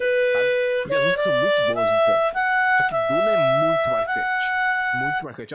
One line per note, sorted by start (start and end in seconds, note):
0.00 0.87 B4
0.89 1.17 C#5
1.17 1.74 D5
1.74 2.33 E5
2.33 2.91 F#5
2.91 4.06 E5
4.06 5.23 F#5